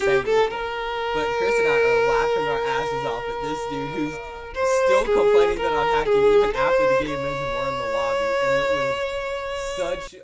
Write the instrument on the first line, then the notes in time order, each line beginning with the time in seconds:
violin
0.00 G4
0.25 A4
0.50 A#4
4.54 C5
5.06 G#4
5.57 A#4
6.05 G#4
6.54 C5
7.06 C#5